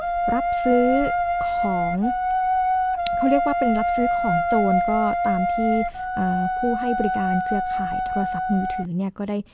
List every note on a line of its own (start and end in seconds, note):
0.00 1.97 F5
1.99 2.96 F#5
2.96 5.91 F5
5.92 8.85 F#5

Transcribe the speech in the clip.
รับซื้อของเขาเรียกว่าเป็นรับซื้อของโจรก็ตามที่ผู้ให้บริการเครือข่ายโทรศัพท์มือถือเนี่ยก็ได้